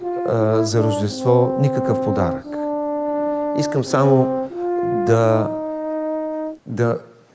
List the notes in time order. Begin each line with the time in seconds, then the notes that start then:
0.00 F4
0.37 E4
0.72 D4
1.08 C4
2.44 D4
3.83 C4
4.50 F4
5.18 D#4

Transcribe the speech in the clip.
а, за Рождество никакъв подарък. Искам само да, да